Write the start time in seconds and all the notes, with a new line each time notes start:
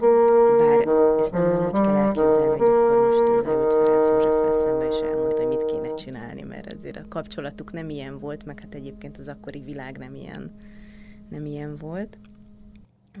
0.00 A#3
0.84 D#3
1.32 F3
1.71 G3
2.14 D#3
2.58 A#3
3.44 D#3
6.00 G#3